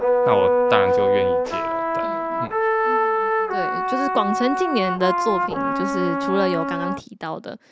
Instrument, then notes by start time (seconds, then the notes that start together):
trombone
0.00 B3
1.50 E4
2.50 A4
3.49 F#4
5.00 F4
5.53 C#4